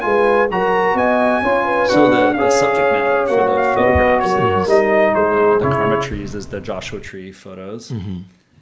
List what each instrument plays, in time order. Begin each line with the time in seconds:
0.00 tuba G#3, trombone F4, horn B4, trumpet G#5
0.50 tuba F#3, trombone F#4, horn A#4, trumpet A#5
0.94 tuba B3, horn D#5, trumpet G#5
1.42 tuba C#4, trombone F4, horn C#5
1.65 horn B4
1.88 tuba D4, trombone F#4, trumpet F#5
2.33 tuba C#4, trombone G#4, horn C#5, trumpet F5
3.27 tuba A#3, trombone F#4, trumpet F#5
3.56 trumpet F5
3.75 tuba B3, trumpet D#5
3.97 horn B4
4.19 tuba F#3, horn A#4, trumpet C#5
4.66 tuba G3, trombone D#4, trumpet D#5
5.13 tuba G#3, horn G#4, trumpet C5
5.62 tuba C#3, trombone E4, trumpet C#5